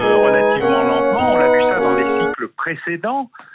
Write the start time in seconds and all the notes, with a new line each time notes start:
0.00 G#3 D#4 B4 G#5
0.59 A#3 C#4 C#5 F#5
1.17 B3 D#4 B4
1.74 A#3 C#4 F#4
2.04 G#4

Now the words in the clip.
relativement lentement. On l'a vu ça dans les cycles précédents.